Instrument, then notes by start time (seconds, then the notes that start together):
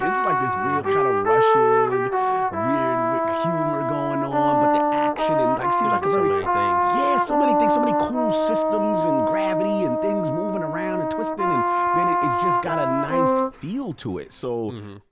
trombone
0.00 F#4
0.84 G4
1.25 A4
1.90 G4
2.12 F#4
2.52 E4
4.31 D4
5.18 D#4
5.60 F4
6.01 G4
6.45 F4
7.28 D4
8.12 D#4
11.38 F4
12.67 E4
13.08 C4